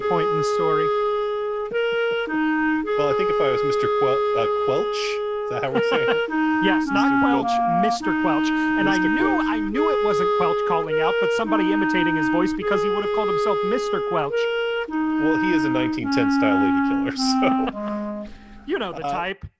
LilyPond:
\new Staff \with { instrumentName = "clarinet" } { \time 4/4 \tempo 4 = 105 gis'2. ais'4 | dis'4 gis'2.~ | gis'2 ais'4 dis'4 | cis'4 ais4 dis'2~ |
dis'4 gis'2 ais'4 | dis'2 gis'2~ | gis'4 ais'4 dis'2 | cis'2 c'4 gis4 | }